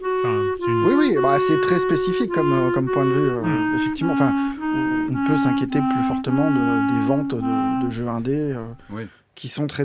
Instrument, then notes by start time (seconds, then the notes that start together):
clarinet
0.00 F#4
0.58 F4
1.12 F#4
2.27 F4
2.83 F#4
3.38 D#4
3.97 C#4
4.57 D#4
5.10 C#4
5.66 C4
6.23 C#4
7.36 C4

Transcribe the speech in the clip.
Oui, oui, bah, c'est très spécifique comme, euh, comme point de vue. Euh, hmm. Effectivement, enfin, on peut s'inquiéter plus fortement de, des ventes de, jeux indés euh, qui sont très